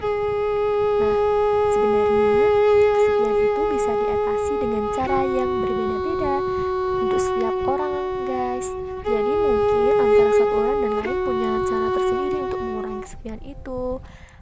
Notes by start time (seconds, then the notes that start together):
0.00 G#4
5.05 F#4
9.03 G#4
11.05 F#4